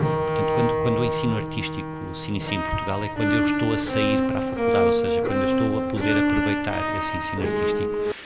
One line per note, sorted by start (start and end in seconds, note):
0.00 2.46 D#3
2.46 3.16 D#4
3.16 3.87 D4
3.87 4.56 C4
4.56 5.26 A#3
5.27 5.97 C4
6.00 6.68 D4
6.68 7.39 D#4
7.43 8.12 G#3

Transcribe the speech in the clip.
Portanto, quando, quando o ensino artístico se inicia em Portugal é quando eu estou a sair para a faculdade, ou seja, quando eu estou a poder aproveitar esse ensino artístico.